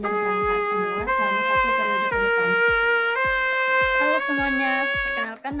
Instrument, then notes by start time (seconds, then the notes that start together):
trumpet
0.02 G#4
1.06 C5
2.11 A#4
3.15 C5
4.19 C#5